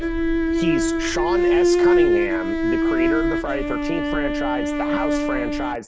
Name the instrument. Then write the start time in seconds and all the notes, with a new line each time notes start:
viola
0.00 E4
1.14 F4
2.29 E4
3.46 D4